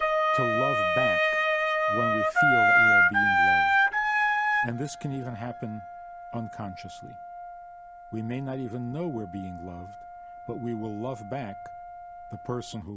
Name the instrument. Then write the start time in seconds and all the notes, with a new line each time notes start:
trumpet
0.00 D#5
2.34 F5
3.13 G5
3.91 G#5
4.69 F5